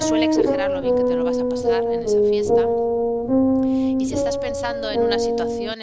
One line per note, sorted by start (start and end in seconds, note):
0.00 0.40 D#4
0.44 0.83 C#4
0.83 1.63 B3
1.63 2.04 A#3
2.04 2.45 G#3
2.48 3.28 A#3
3.28 4.10 C4
4.12 4.94 C#4
4.94 5.73 A#3